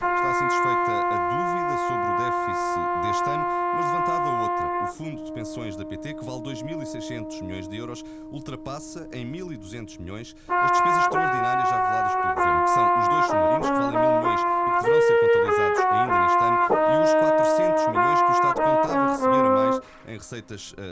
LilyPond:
\new Staff \with { instrumentName = "trombone" } { \time 4/4 \tempo 4 = 97 f'1~ | f'1 | dis'1~ | dis'1~ |
dis'4 f'4 fis'2 | f'4. dis'8 cis'8 dis'8 f'4 | ais'4 gis'8 fis'8 f'4 dis'4~ | dis'4 f'4 dis'8 cis'8 c'4 | }